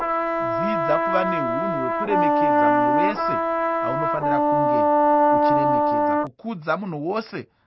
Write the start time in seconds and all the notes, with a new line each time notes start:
0.00 E4
2.09 D4
3.16 E4
4.20 D4